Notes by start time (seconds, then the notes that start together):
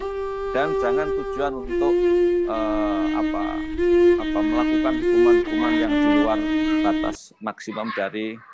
0.00 G4
1.68 F4
2.52 D#4
3.77 F4
4.19 D#4
5.01 F4
5.46 D#4
5.88 D4
6.28 D#4